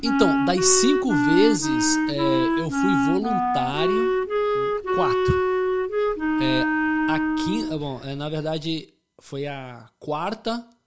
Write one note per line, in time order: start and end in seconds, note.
0.00 0.54 C#4
0.54 1.05 F#4
1.05 1.58 D4
1.58 2.12 D#4
2.15 2.68 E4
2.68 3.19 C#4
3.19 3.73 B3
3.73 4.26 F#4
4.26 4.80 G#4
4.84 5.89 F#4
5.89 6.16 G#4
6.16 7.77 D#4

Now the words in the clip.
Então, das cinco vezes, é, eu fui voluntário, hum, quatro. É, a quinta, bom, é, na verdade, foi a quarta,